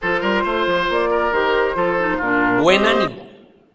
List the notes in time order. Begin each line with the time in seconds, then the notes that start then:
0.01 F3 F4 A4 C5
0.20 G3 A#4
0.43 A3 C5
0.66 F3
0.89 A#3 D5
1.10 A#4
1.31 D#3 G4 C5
1.75 F3 F4 A4
1.99 D#4
2.17 A#2 D4 F4 A#4
2.65 C4 G4 C5 D#5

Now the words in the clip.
Buen ánimo